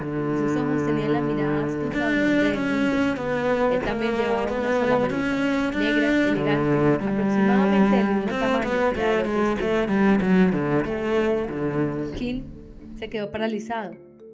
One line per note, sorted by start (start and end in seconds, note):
0.00 1.91 D3
1.93 2.54 D4
2.54 3.16 C#4
3.16 3.80 B3
3.86 4.48 A#3
4.48 5.10 B3
5.10 5.73 C#4
5.73 6.36 D4
6.36 7.00 D3
7.00 8.27 G3
8.30 8.62 C4
8.63 8.94 B3
8.95 9.25 A3
9.25 9.57 G#3
9.60 9.88 A3
9.88 10.20 G3
10.20 10.52 F#3
10.52 10.84 D3
10.85 11.48 A3
11.49 12.13 D3